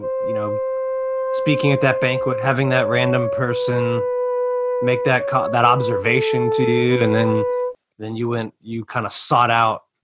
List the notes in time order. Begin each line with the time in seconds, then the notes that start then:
0.00 C5
2.59 C#5
3.45 B4
5.16 C#5
5.61 B4
6.03 A4
6.88 B4